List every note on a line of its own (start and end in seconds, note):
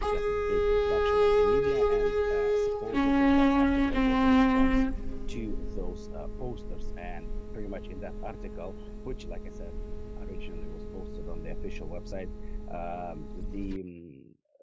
0.01 2.93 G#4
2.93 3.91 C#4
3.93 4.90 C4
4.90 13.75 G#3